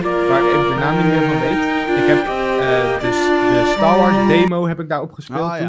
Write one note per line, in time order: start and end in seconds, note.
0.00 0.76 A#3
0.00 0.75 F4
0.00 2.25 A#4
0.00 0.77 D5
0.76 1.51 D#3
0.76 1.87 D#4
0.76 3.02 G5
1.53 1.88 D#4
1.87 2.25 D4
1.87 2.24 F4
2.25 2.62 C4
2.25 3.00 G4
2.25 3.00 D#5
2.62 3.00 A#3
3.00 3.75 D4
3.00 3.77 F4
3.00 4.48 D5
3.00 3.77 A5
3.76 4.48 G3
3.76 4.15 G4
3.76 4.48 A#5
4.15 4.48 F4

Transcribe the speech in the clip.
waar ik even de naam niet meer van weet. Ik heb eh, de, de Star Wars demo heb ik daarop gespeeld Ah, toen.